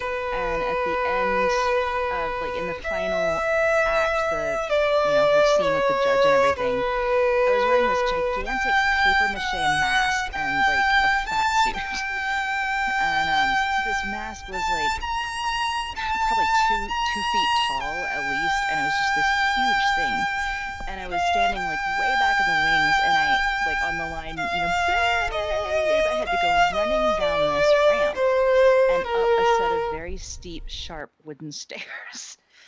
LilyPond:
\new Staff \with { instrumentName = "violin" } { \time 4/4 \tempo 4 = 64 b'2. e''4~ | e''4 d''4 cis''4 b'4~ | b'4 g''4 fis''4 g''4 | a''8 g''2. a''8 |
ais''4 a''4 ais''4 g''4~ | g''2~ g''8 f''8 g''4~ | g''2 f''4 dis''4 | f''8 dis''8 d''4 c''4 ais'4 | }